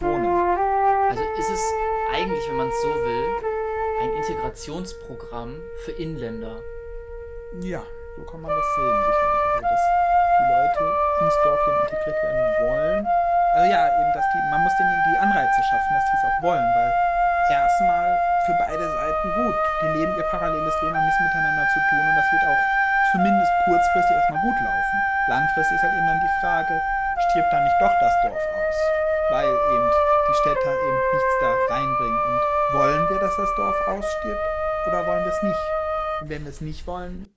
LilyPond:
\new Staff \with { instrumentName = "flute" } { \time 4/4 \tempo 4 = 53 f'8 g'8 a'4 ais'4 a'4 | ais'2.~ ais'8 d''8~ | d''8 f''4 d''4 dis''4 f''8~ | f''8 g''2 f''4.~ |
f''8 dis''2 g''4.~ | g''8 f''4 g''2~ g''8 | f''4 dis''4 d''4 c''4 | d''2 dis''2 | }